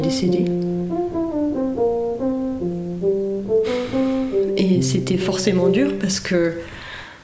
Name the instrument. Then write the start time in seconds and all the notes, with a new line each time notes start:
tuba
0.00 C4
0.26 F3
0.89 F4
1.13 E4
1.31 D4
1.54 C4
1.76 A#3
2.19 C4
2.59 F3
3.01 G3
3.47 A3
3.66 B3
3.92 C4
4.31 G3
4.74 C3
5.19 F#3
5.59 G3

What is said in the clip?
décédé. Et c'était forcément dur parce que